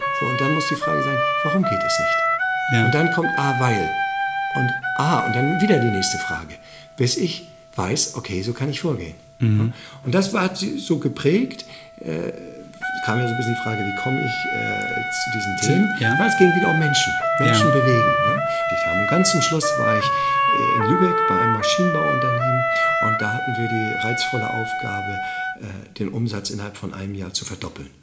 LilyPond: \new Staff \with { instrumentName = "trumpet" } { \time 4/4 \tempo 4 = 75 cis''4 d''4 e''4 fis''4 | g''2 fis''2 | e''1~ | e''1 |
fis''1 | g''4 fis''8 e''8 d''4 e''4~ | e''8 d''8 cis''4 a'4 d''4 | e''4 fis''2. | }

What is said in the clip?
So, und dann muss die Frage sein, warum geht es nicht? Ja. Und dann kommt ah, weil. Und ah, und dann wieder die nächste Frage. Bis ich weiß, okay, so kann ich vorgehen. Mhm. Und das war so geprägt. Äh, kam ja so ein bisschen die Frage, wie komme ich äh, zu diesen Themen? Ja. es ging wieder um Menschen. Menschen Ja. bewegen. Ne? Und ganz zum Schluss war ich äh, in Lübeck bei einem Maschinenbauunternehmen und da hatten wir die reizvolle Aufgabe, äh, den Umsatz innerhalb von einem Jahr zu verdoppeln.